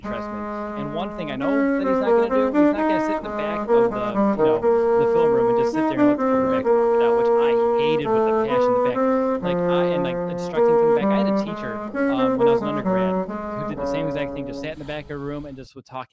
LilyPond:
\new Staff \with { instrumentName = "bassoon" } { \time 4/4 \tempo 4 = 131 gis2. cis'4 | c'8 ais8 c'8 d'8 dis'4 gis4 | ais8 gis8 g8 dis8 ais2~ | ais8 dis'8 d'8 c'4 ais4.~ |
ais4. a4 b4 c'8~ | c'8 f2~ f8 ais4 | g4 gis4 cis'8 c'8 ais8 gis8 | fis4 gis4 cis2 | }